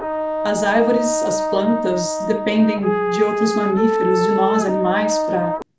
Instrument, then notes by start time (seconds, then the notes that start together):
trombone
0.00 D#4
2.82 G#4
3.76 A4
4.67 D#4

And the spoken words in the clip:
as árvores, as plantas dependem de outros mamíferos, de nós, animais, para